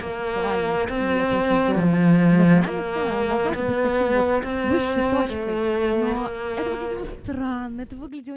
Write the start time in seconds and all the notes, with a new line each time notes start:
0.00 A#3
0.89 C4
1.75 F3
2.64 A#3
3.54 B3
4.43 C4
5.29 A3
6.15 A#3